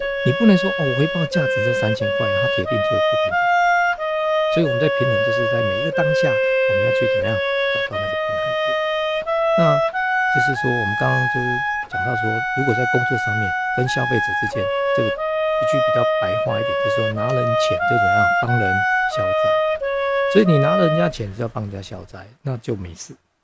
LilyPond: \new Staff \with { instrumentName = "clarinet" } { \time 4/4 \tempo 4 = 91 cis''2 c''4 cis''4 | dis''4 f''4 dis''4 cis''4~ | cis''4 c''2 cis''4 | dis''2 e''4 fis''4 |
gis''2 fis''2~ | fis''4 gis''4 cis''4 dis''4~ | dis''4 cis''4 dis''4 f''4 | fis''4 dis''4 cis''4 dis''4 | }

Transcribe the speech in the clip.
你不能说哦，我回报价值这三千块，他铁定就不平衡。所以我们在平衡，就是在每一个当下，我们要去怎么样找到那个平衡点。好，那就是说，我们刚刚就是讲到说，如果在工作上面跟消费者之间，这个一句比较白话一点，就是说拿人钱就怎么样帮人消灾。所以你拿了人家钱就要帮人家消灾，那就没事。